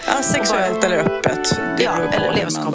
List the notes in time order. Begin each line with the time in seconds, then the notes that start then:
0.00 C4 E4 G4 E5
0.33 B3
0.64 A3 A4 C5
0.92 G4 B4
1.21 D4 F#4 A4 F#5
1.53 C#4 E4
1.81 B3 D4 B4 G#5